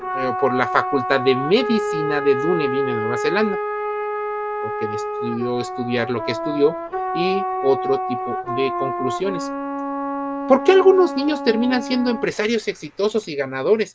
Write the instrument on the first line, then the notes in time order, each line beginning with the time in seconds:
trombone
0.00 F#4
1.55 G#4
5.39 F#4
6.15 E4
6.92 F#4
8.45 F4
9.22 C#4